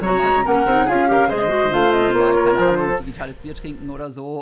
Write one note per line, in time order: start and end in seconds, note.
0.00 0.21 F#3
0.00 0.44 F#4
0.00 0.44 C#5
0.00 0.46 A#5
0.22 0.43 G#3
0.44 0.65 A#3
0.44 0.65 C#4
0.44 0.85 A#4
0.44 0.89 F#5
0.65 0.87 C4
0.65 0.88 D#4
0.85 1.30 C#4
0.85 1.07 F4
0.85 1.06 G#4
0.85 1.30 F5
1.07 1.28 G4
1.07 1.28 A#4
1.28 1.73 G#3
1.28 1.48 G#4
1.28 2.35 C5
1.28 1.73 D#5
1.48 1.69 F#4
1.70 2.12 A3
1.70 2.97 F4
1.70 1.91 F5
1.91 2.13 D#5
2.12 2.55 A#3
2.12 2.59 C#5
2.35 2.77 A#4
2.58 3.00 F3
2.58 3.02 C5
2.79 3.00 A4